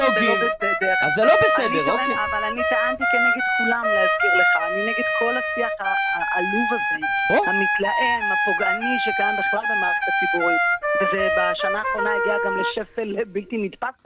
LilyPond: \new Staff \with { instrumentName = "trumpet" } { \time 4/4 \tempo 4 = 150 dis''4. e''8 fis''4 dis''4 | cis''2~ cis''8 dis''4 f''8~ | f''8 fis''4 dis''4 f''4 dis''8~ | dis''2~ dis''8 g''4 gis''8~ |
gis''4. g''4 gis''4 ais''8~ | ais''8 gis''4 f''8 g''2 | gis''4 g''4 f''4 d''4 | dis''4 d''8 c''8 ais'2 | }